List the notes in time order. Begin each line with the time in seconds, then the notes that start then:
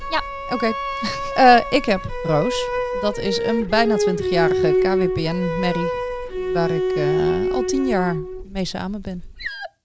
0.00 C#5
2.08 B4
3.13 A#4
3.69 G#4
4.19 F#4
5.24 B4
6.29 F#4